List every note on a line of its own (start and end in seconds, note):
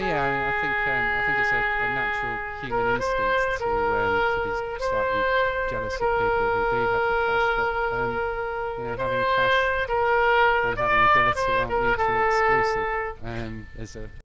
0.00 2.70 G#4
2.70 2.99 A#4
2.99 3.59 C5
3.59 4.79 A#4
4.79 5.99 C5
5.99 8.98 A#4
8.98 9.88 C5
9.88 10.76 A#4
10.76 11.35 D5
11.35 11.65 C5
11.69 11.97 A#4
11.97 13.17 A4